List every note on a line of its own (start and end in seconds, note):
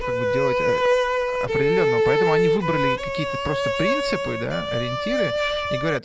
0.00 1.47 B4
1.47 2.59 A4
2.61 2.97 B4
2.97 4.47 C#5
4.51 5.99 D5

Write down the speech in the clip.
как бы делать э, определенного. Поэтому они выбрали какие-то просто принципы, да, ориентиры, и говорят,